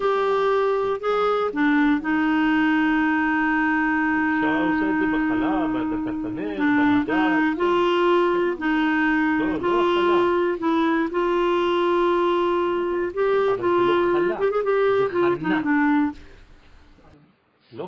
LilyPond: \new Staff \with { instrumentName = "clarinet" } { \time 4/4 \tempo 4 = 119 g'2 gis'4 d'4 | dis'1~ | dis'1~ | dis'4 d'4 dis'4 f'4~ |
f'4 dis'2 f'4~ | f'4 e'4 f'2~ | f'2 g'4 f'4~ | f'8 g'16 gis'16 g'4 f'8 dis'8 d'4 | }